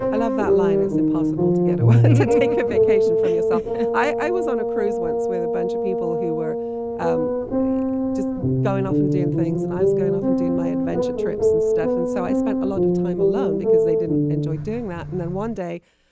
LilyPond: \new Staff \with { instrumentName = "tuba" } { \time 4/4 \tempo 4 = 132 c'4 g4 dis4 f4 | ais,4 ais4 a2 | ais1~ | ais2.~ ais8 b8~ |
b8 c'2 c4 d8~ | d8 e8 f8 g4 c'4. | b8 gis8 a4 b4 c'4 | f4 g4 a4 d4 | }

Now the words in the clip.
I love that line. It's impossible to get away to take a vacation from yourself. I, I was on a cruise once with a bunch of people who were um, just going off and doing things, and I was going off and doing my adventure trips and stuff. And so I spent a lot of time alone because they didn't enjoy doing that. And then one day,